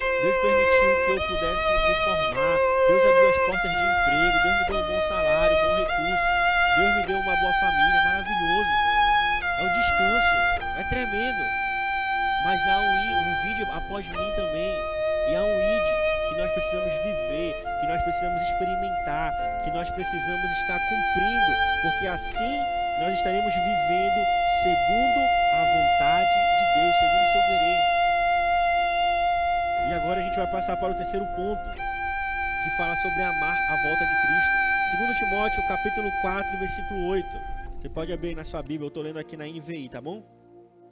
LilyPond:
\new Staff \with { instrumentName = "violin" } { \time 4/4 \tempo 4 = 51 c''4 dis''4 c''4 f''4 | dis''4 f''4 g''4 gis''4 | f''4 g''2. | dis''2. f''4~ |
f''4 g''2 f''4~ | f''1~ | f''2. g''4~ | g''1 | }